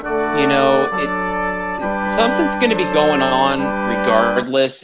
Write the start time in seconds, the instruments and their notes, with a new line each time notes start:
0.00 bassoon D3, trombone A3, oboe F#4 D5
0.91 bassoon F#3, trombone D4, oboe A4
1.79 bassoon G3, oboe G4 B4
2.67 bassoon F#3, oboe A4 C5
3.56 bassoon G3, oboe G4 B4